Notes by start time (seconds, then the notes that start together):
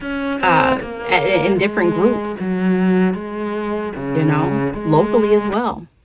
0.00 C#4
0.40 C4
0.80 A#3
1.56 G#3
2.39 F#3
3.14 G#3
3.95 C#3
4.73 G#3